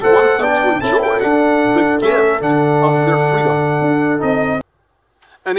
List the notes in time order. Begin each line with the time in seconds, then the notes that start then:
0.00 A3 A4 C5 F#5
0.38 B3 D4 D5 G5
0.80 C#4 E4 A4 A5
1.02 G5
1.20 D4 F#5
2.01 A3 C#4 E5
2.40 D3 D4 F#5
3.81 D4
4.18 C4 D#4 D#5